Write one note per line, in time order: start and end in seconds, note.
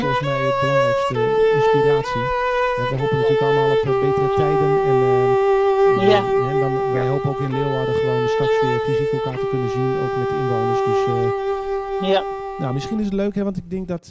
0.00 0.23 B4
0.23 1.13 C#5
1.13 2.03 A4
2.03 2.94 B4
2.98 3.86 A4
3.86 7.50 G4
7.50 9.32 A4
9.35 12.98 G4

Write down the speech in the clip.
volgens mij het belangrijkste inspiratie. Hè, we hopen Klopt. natuurlijk allemaal op betere tijden. En, ehm, ehm, Ja. hè, en dan, wij Ja. hopen ook in Leeuwarden gewoon straks weer fysiek elkaar te kunnen zien, ook met de inwoners. Dus eh, Ja, nou, misschien is het leuk, hè, want ik denk dat.